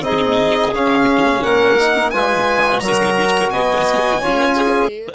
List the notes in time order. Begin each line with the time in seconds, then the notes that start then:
0.00 C4 D#4 G#4 D#5
0.73 C#4 F5
1.41 A#3 A#4 F#5
1.78 D#4
2.10 G#3 F4 B4 G#5
2.79 F#3 F#4 A#4 A#5
3.50 B3 D#5 G#5
4.20 C#4 F4 C#5
4.56 G#4